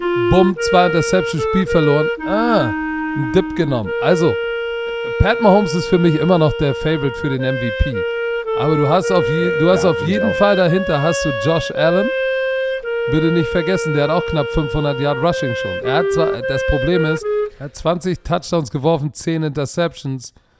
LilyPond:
\new Staff \with { instrumentName = "clarinet" } { \time 4/4 \tempo 4 = 110 f'4 ais'4. a'8 ais'4 | dis'2. ais'4~ | ais'1~ | ais'4. c''4 ais'4 a'8~ |
a'8 ais'2 c''4 cis''8~ | cis''4. c''2 ais'8~ | ais'1 | c''4 g'4 c''4 ais'8 gis'8 | }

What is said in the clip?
Bumm, zwei Interceptions, Spiel verloren. Ah, ein Dip genommen. Also, Pat Mahomes ist für mich immer noch der Favorite für den MVP. Aber du hast auf, je, du hast ja, auf jeden Fall dahinter hast du Josh Allen. Bitte nicht vergessen, der hat auch knapp 500 Yard Rushing schon. Er hat zwar, das Problem ist, er hat 20 Touchdowns geworfen, 10 Interceptions.